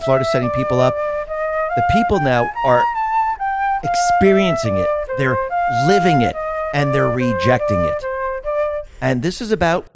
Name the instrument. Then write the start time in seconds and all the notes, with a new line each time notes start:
flute
0.00 E5
0.41 D5
1.26 D#5
1.69 F5
2.13 G5
2.31 G#5
2.54 A#5
2.94 A5
3.38 G5
3.82 F5
4.24 E5
4.64 D5
5.07 C5
5.49 F5
6.32 D#5
6.76 D5
7.19 C5
7.58 D5
8.01 C5
8.43 D5